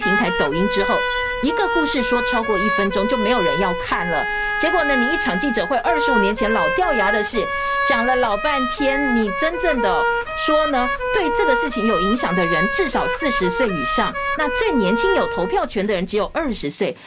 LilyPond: \new Staff \with { instrumentName = "oboe" } { \time 4/4 \tempo 4 = 123 gis'8 ais'8 b'2 ais'4 | b'4 cis''4 b'2 | gis'1 | ais'4 c''4 gis'4 cis''4~ |
cis''4 dis''4 gis'4 cis''8 b'8 | ais'4 dis''4 cis''8 b'8 ais'4 | dis''4 cis''4. b'8 cis''8 ais'8 | dis''4 cis''8 b'8 ais'2 | }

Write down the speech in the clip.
平台抖音之后，一个故事说超过一分钟就没有人要看了。结果呢，你一场记者会，二十五年前老掉牙的事讲了老半天，你真正的说呢，对这个事情有影响的人至少四十岁以上，那最年轻有投票权的人只有二十岁。